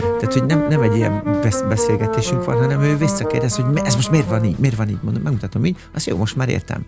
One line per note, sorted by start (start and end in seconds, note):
0.00 0.23 A#3
0.23 0.48 C4
0.48 0.73 D4
0.73 0.98 A#3
0.99 1.24 D#4
1.24 1.49 D4
1.51 1.75 C4
1.75 1.98 A#3
1.98 2.23 A3
2.24 2.49 F3
2.50 2.73 A#3
2.73 2.97 G#3
2.99 3.21 G3
3.21 3.46 D#3
3.50 3.73 G#3
3.73 3.98 G3
4.02 4.25 G#3
4.25 4.50 F3